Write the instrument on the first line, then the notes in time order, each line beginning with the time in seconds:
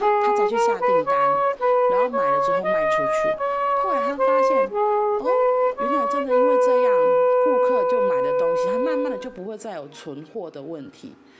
saxophone
0.00 G#4
0.51 A#4
0.79 B4
1.03 C#5
1.59 B4
2.10 C#5
2.62 D#5
3.36 C#5
4.17 C5
4.69 G#4
5.22 B4
5.75 C#5
6.27 B4